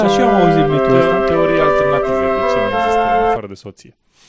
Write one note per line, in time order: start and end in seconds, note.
0.00 0.67 G3
0.00 2.70 G4
0.00 0.68 B4
0.00 0.68 F5
0.68 1.34 C4
0.68 1.32 C5
0.68 1.36 E5
1.32 2.01 B3
1.32 1.99 D5
1.32 2.02 D5
2.02 2.37 C4
2.02 3.37 C5
2.02 2.69 E5
2.40 2.70 B3
2.70 3.37 A3
2.70 3.37 A4
2.70 3.37 F5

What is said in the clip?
Da, și eu am auzit mitul teo- ăsta. Teorii alternative. De ce nu există în afară de soție?